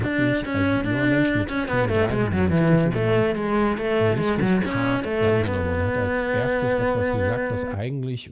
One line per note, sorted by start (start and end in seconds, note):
0.02 0.44 D4
0.44 0.84 C#4
0.84 1.47 D4
1.48 1.68 C#4
1.68 1.88 B3
1.88 2.09 A3
2.10 2.31 G#3
2.32 2.49 F#3
2.49 2.91 E3
2.94 3.35 A3
3.35 3.77 G#3
3.77 4.17 A3
4.17 4.38 G#3
4.40 4.61 F#3
4.65 5.04 C#4
5.04 5.46 A3
5.46 7.75 B3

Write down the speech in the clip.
hat mich als junger Mensch mit 35 unter die Fittiche genommen und richtig hart rangenommen und hat als erstes etwas gesagt, was eigentlich,